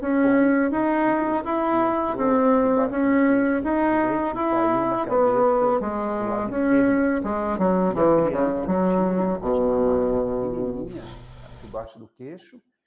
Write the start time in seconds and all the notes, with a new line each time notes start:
0.00 C#4
0.71 D#4
1.45 E4
2.17 C4
2.90 C#4
3.63 D#4
4.35 E4
5.08 B3
5.80 G#3
6.49 C#4
7.23 G#3
7.58 F#3
7.94 E3
8.31 C#3
8.66 F#3
9.41 B2